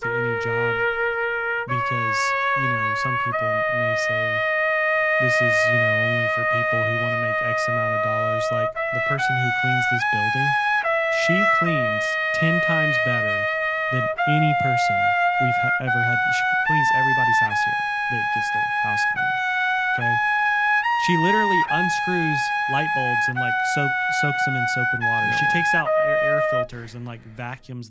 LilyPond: \new Staff \with { instrumentName = "trumpet" } { \time 4/4 \tempo 4 = 72 ais'2 cis''2 | dis''1~ | dis''2~ dis''8 e''8 fis''4 | gis''4 e''4 dis''2~ |
dis''4 f''2 fis''4 | a''4 gis''2 fis''4 | gis''4 ais''4 gis''2 | fis''2 gis''4 dis''4 | }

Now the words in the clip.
to any job because, you know, some people may say this is, you know, only for people who want to make X amount of dollars. Like the person who cleans this building, she cleans 10 times better than any person we've ha- ever had. She cleans everybody's house here that gets their house cleaned. Okay. She literally unscrews light bulbs and like soap soaks them in soap and water. No she way. takes out air, air filters and like vacuums